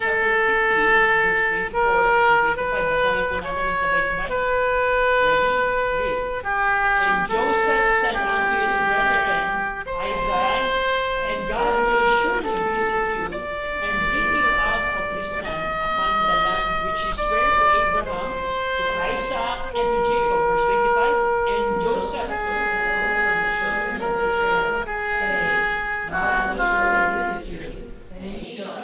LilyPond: \new Staff \with { instrumentName = "oboe" } { \time 4/4 \tempo 4 = 70 a'2 ais'4 b'4 | cis''4 b'2~ b'8 g'8~ | g'8 a'4 g'2 c''8~ | c''4. ais'4 a'4 d''8~ |
d''2 dis''2 | d''4 c''2 ais'4~ | ais'2 gis'2 | ais'4 gis'4. fis'8 f'4 | }